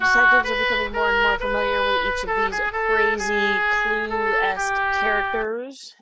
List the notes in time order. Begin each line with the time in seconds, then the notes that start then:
0.00 F#4
0.43 B4
0.93 A#4
1.40 B4
2.26 A4
2.51 G#4
2.72 A4
3.18 G#4
4.09 A4
4.55 G4